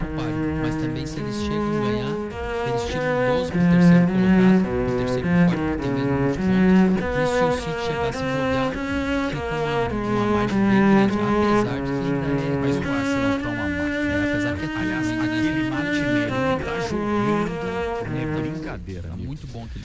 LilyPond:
\new Staff \with { instrumentName = "cello" } { \time 4/4 \tempo 4 = 103 dis2 gis2 | ais4 b4 f4 fis4 | b,4 f8 dis8 cis4 fis4 | b4 ais4 c'4 cis'4 |
ais4 gis4 g4 gis4 | cis2 cis'4 d'4~ | d'4 dis'2 d'4 | c'8 ais8 gis4 ais4 dis4 | }